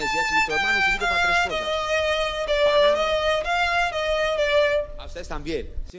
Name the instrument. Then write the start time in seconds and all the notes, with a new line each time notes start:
violin
0.00 A5
0.49 G5
1.00 F5
1.49 D#5
2.47 D5
2.95 D#5
3.44 F5
3.92 D#5
4.37 D5